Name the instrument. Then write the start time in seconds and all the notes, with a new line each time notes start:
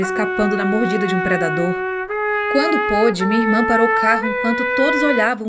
trumpet
0.01 F#4
2.08 G#4
3.19 A4
4.22 B4